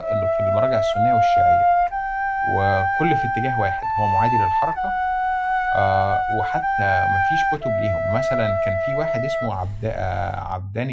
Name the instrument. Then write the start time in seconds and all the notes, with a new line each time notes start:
flute
0.00 E5
0.93 F5
1.90 G5
3.81 A5
4.74 F#5
6.61 G5
7.61 E5